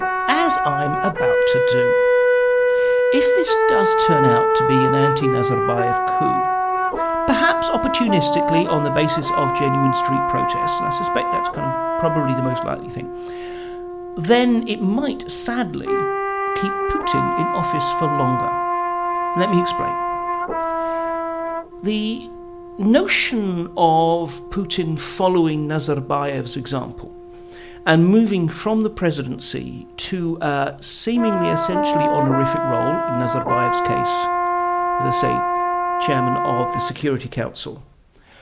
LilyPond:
\new Staff \with { instrumentName = "trombone" } { \time 4/4 \tempo 4 = 52 fis'4 b'2 a'4~ | a'8 g'8 fis'4 e'4 d'8 e'8 | f'2 e'4 f'4~ | f'4.~ f'16 g'4 f'4~ f'16~ |
f'4.~ f'16 e'4 f'4~ f'16~ | f'1~ | f'2. e'8 d'8 | e'4 f'2. | }